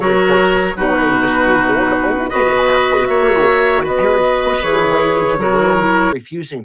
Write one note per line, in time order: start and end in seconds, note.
0.00 0.75 F#3
0.00 0.74 F#4
0.00 0.76 A#4
0.00 0.76 C#5
0.76 2.32 B2
0.76 2.29 D#4
0.76 2.29 F#4
0.76 2.29 B4
2.29 3.08 B3
2.29 4.59 F#4
2.29 3.06 B4
2.29 3.06 D#5
3.06 3.85 A#3
3.06 3.83 C#5
3.06 3.83 E5
3.83 4.63 B3
3.83 5.37 B4
3.83 4.62 D#5
4.62 5.37 E3
4.62 5.38 G#4
4.62 6.13 C#5
5.37 6.13 F#3
5.37 5.77 F#4
5.37 6.13 A#4
5.77 6.13 E4